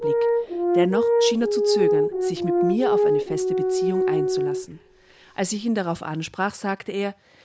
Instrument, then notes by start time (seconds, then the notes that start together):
horn
0.00 A#4
0.49 F4
0.90 A#4
1.41 G#4
2.11 F#4
2.34 F4
2.78 G#4
3.26 F#4